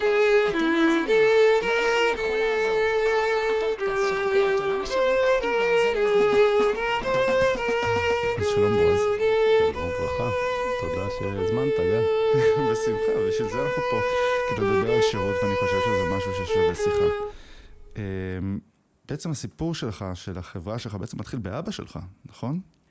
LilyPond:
\new Staff \with { instrumentName = "violin" } { \time 4/4 \tempo 4 = 111 gis'4 e'4 a'4 ais'4 | a'2. g'4~ | g'4 c''4 ais'4 gis'4~ | gis'8 ais'8 c''4 ais'4. gis'8~ |
gis'4 a'4 b'2~ | b'4 a'2.~ | a'4 b'2 g'8 a'8 | b'2~ b'8 a'8 gis'4 | }